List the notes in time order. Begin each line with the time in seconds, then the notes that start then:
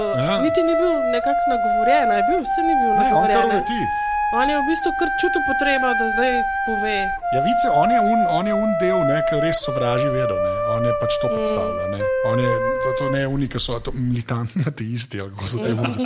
0.00 E5
1.20 F5
2.42 G5
3.61 G#5
4.79 G5
7.21 F5
8.39 E5
9.61 D5
11.98 C5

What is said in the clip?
Ja. niti ni bil nekako nagovorjen, je bil, vse ni bil Ne, on nagovorjen. uleti. On je v bistvu kar čutil potrebo, da zdaj pove. Ja, vice, on je un, on je un del, ne, ki res sovraži vedo. Ne. On je pač to predstavlja. Ne. On je, to, to ne je unika, so to militantni ateisti, ali kako se temu